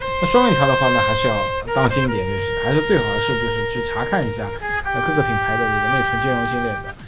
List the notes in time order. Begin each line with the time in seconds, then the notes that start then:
0.00 C5
1.66 A#4
1.90 C5
2.07 A#4
4.60 G#4
4.84 G4